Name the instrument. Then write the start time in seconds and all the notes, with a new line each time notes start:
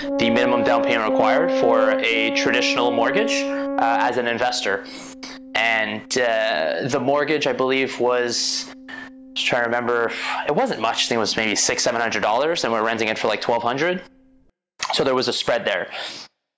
horn
0.00 C#4
1.02 C4
2.09 C#4
4.15 C4